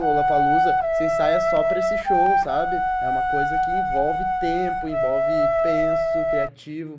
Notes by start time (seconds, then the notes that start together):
0.00 F#5
0.81 E5
2.05 G5
2.45 F#5
4.88 E5